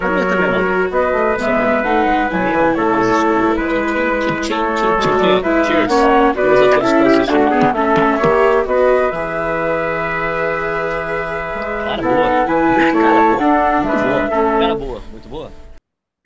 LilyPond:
<<
  \new Staff \with { instrumentName = "flute" } { \time 4/4 \tempo 4 = 130 cis''2 dis''4 e''4 | fis''4 gis''4 cis''4.~ cis''16 b'16~ | b'4.~ b'16 cis''4. d''8 e''16~ | e''8. fis''4 d''4 e''4 fis''16~ |
fis''8. e''2 dis''4 e''16~ | e''1~ | e''2 fis''4 gis''4 | a''4 fis''4 e''2 | }
  \new Staff \with { instrumentName = "trumpet" } { \time 4/4 ais'2 b'2~ | b'2 a'4.~ a'16 b'16~ | b'4.~ b'16 a'2 b'16~ | b'8. cis''4 b'4 a'8 g'8 fis'16~ |
fis'16 gis'8 a'4 cis''4 b'4~ b'16~ | b'1~ | b'2 a'4 b'4 | cis''4 a'4 b'4 a'4 | }
  \new Staff \with { instrumentName = "viola" } { \time 4/4 fis'2. b4 | dis'4 e'2.~ | e'2~ e'8. fis'4 e'16~ | e'16 dis'8 cis'4 fis'4 e'4 a16~ |
a16 b8 cis'4 g'4 fis'4 gis'16~ | gis'1~ | gis'2 e'8 dis'8 e'4~ | e'4 d'2 cis'4 | }
  \new Staff \with { instrumentName = "bassoon" } { \time 4/4 fis2 b8 a8 gis4 | a8 gis8 fis8 e8 a4.~ a16 gis16~ | gis4.~ gis16 a4 gis8 fis8 gis16~ | gis8. ais4 b4 cis'4 d'16~ |
d'8. a4 ais4 b4 e16~ | e1~ | e4 gis4 b4 e4 | a4 d'4 gis4 a4 | }
>>